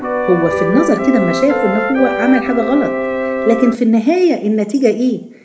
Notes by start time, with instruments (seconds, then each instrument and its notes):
0.00 tuba B3, trombone F#4, horn B4, trumpet D5
0.48 tuba G3, trombone G4
0.97 tuba C4, horn C5, trumpet E5
1.46 tuba B3, trombone A4, trumpet F5
1.68 tuba A3
1.94 tuba B3, trombone G4, horn D5, trumpet G5
2.44 tuba C4, horn C5, trumpet E5